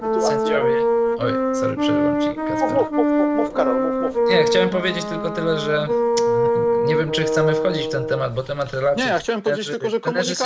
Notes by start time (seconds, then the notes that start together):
0.00 A3
0.59 A#3
1.18 C4
1.75 D4
2.35 D#4
2.90 D4
3.53 C4
4.13 A#3
4.70 G#3
5.86 A#3
7.05 D#3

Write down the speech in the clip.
sędziowie... Oj, sorry, przerywam ci, Kacper. Mów, mów, mów, mów, Karol, mów, mów. Nie, chciałem powiedzieć tylko tyle, że nie wiem, czy chcemy wchodzić w ten temat, bo temat relacji... Nie, ja chciałem powiedzieć tylko, że komunikacja.